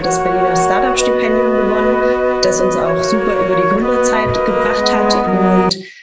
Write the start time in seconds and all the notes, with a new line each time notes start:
0.00 A#3 F#4 C#5 F#5
0.96 B3 B4 D#5
2.84 A#3 C#5
3.81 B3 B4 D#5
4.30 A#3
4.76 G#3 B3
5.25 F#3 A#4